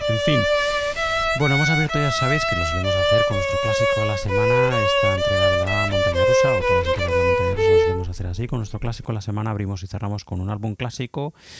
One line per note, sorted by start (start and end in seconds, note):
0.00 0.94 D5
0.95 1.40 E5
1.40 1.87 F#5
1.89 2.83 E5
2.83 3.30 D5
3.30 4.25 C#5
4.28 4.70 B4
4.70 5.17 C#5
5.17 5.64 D5
5.66 5.90 E5
5.91 6.13 D5
6.13 6.60 C5
6.60 6.84 B4
6.84 6.96 C5
6.99 7.07 D5
7.07 7.55 B4
7.56 8.04 A4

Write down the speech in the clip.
En fin. Bueno, hemos abierto, ya sabéis que lo solemos hacer con nuestro clásico de la semana, esta entrega de la montaña rusa, o todas las entregas de la montaña rusa lo solemos hacer así. Con nuestro clásico de la semana abrimos y cerramos con un álbum clásico,